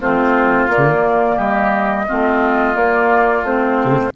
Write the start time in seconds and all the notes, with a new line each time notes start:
0.00 A3 C4 F4 C5
0.68 A#3 D5
1.36 G3 G4 D#5
2.07 A3 C4 F4
2.74 A#3 D5
3.42 A3 C4 C5